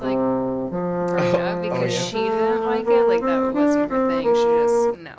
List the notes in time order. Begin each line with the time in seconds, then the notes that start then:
0.00 C3
0.70 F3
2.12 A3
2.85 A#3
3.20 C4
3.53 D4
3.89 C4
4.23 A#3